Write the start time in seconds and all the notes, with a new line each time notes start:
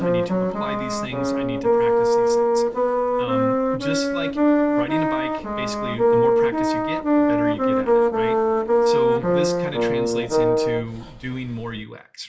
0.00 F3
0.28 F#3
0.53 G#3
1.10 C#3
1.62 A#3
2.73 B3
3.26 C4
3.79 C#4
4.35 D4
4.87 D#4
5.43 G#3
5.97 A#3
6.51 D#4
7.03 D4
7.57 C4
7.85 A#3
8.11 A3
8.66 A#3
9.22 F3
9.71 A#2
10.29 D#3